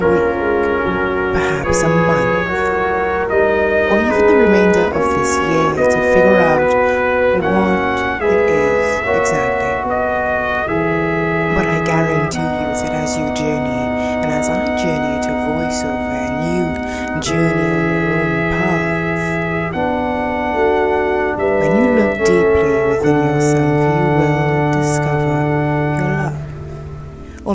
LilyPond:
<<
  \new Staff \with { instrumentName = "trumpet" } { \time 4/4 \tempo 4 = 73 ais'2 cis''2 | dis''4 b'4 cis''4 dis''4 | b'4 fis''4 e''2 | dis''4 e''2 fis''4~ |
fis''1~ | fis''4 e''2. | fis''2 e''2 | fis''1 | }
  \new Staff \with { instrumentName = "horn" } { \time 4/4 f'4 fis'4 b'4 ais'4~ | ais'4 gis'4 fis'2~ | fis'2 b'4 cis''4 | b'1~ |
b'1~ | b'1~ | b'4 fis'4 b'4 a'4~ | a'1 | }
  \new Staff \with { instrumentName = "trombone" } { \time 4/4 cis'2 gis'4 fis'4 | dis'2 cis'4 b4~ | b4 cis'4 gis'4 fis'4~ | fis'4 gis'2 dis'4~ |
dis'1~ | dis'4 gis'2. | d'2. cis'4 | d'1 | }
  \new Staff \with { instrumentName = "tuba" } { \time 4/4 ais8 gis8 fis4 f4 fis4 | g4 gis4 ais4 b4~ | b4 ais4 gis4 ais4 | b4 e2 b4~ |
b1~ | b4 e2. | b4 a4 g4 a4 | d1 | }
>>